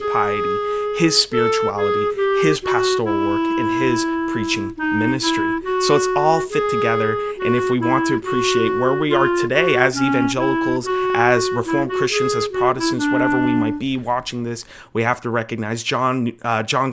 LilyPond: \new Staff \with { instrumentName = "clarinet" } { \time 4/4 \tempo 4 = 139 gis'2. a'4 | gis'4 g'4 fis'4 e'4~ | e'2. dis'4 | e'4 fis'2 gis'4~ |
gis'4 fis'4 e'4 fis'4~ | fis'4 f'4 fis'4 cis'4 | e'4 fis'2 e'8 fis'8 | gis'4 fis'8 e'8 d'2 | }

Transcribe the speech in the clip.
piety, his spirituality, his pastoral work, and his preaching ministry. So it's all fit together. And if we want to appreciate where we are today as evangelicals, as Reformed Christians, as Protestants, whatever we might be watching this, we have to recognize John uh, John